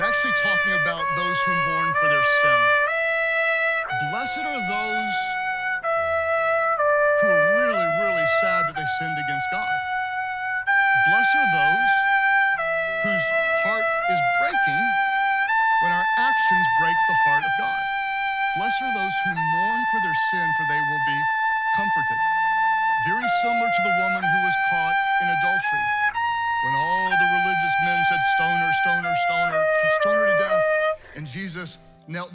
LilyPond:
\new Staff \with { instrumentName = "trumpet" } { \time 4/4 \tempo 4 = 62 d''4 cis''4 d''4 e''4 | fis''2 e''4 d''4 | e''4 fis''2 g''4~ | g''4 e''4. f''8 g''4 |
a''2 g''2 | a''1 | f''4 g''4. gis''8 ais''4 | g''2 f''8 dis''8 d''8 dis''8 | }